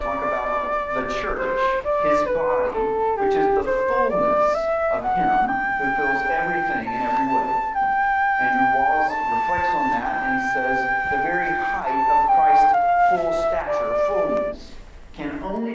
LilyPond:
\new Staff \with { instrumentName = "flute" } { \time 4/4 \tempo 4 = 132 d''2. c''4 | d''4 b'4 a'4 g'4 | c''4 d''4 e''4 fis''4 | g''2. a''4~ |
a''4 g''2. | a''2 g''2~ | g''2 a''4 g''4 | f''4 e''4 d''2 | }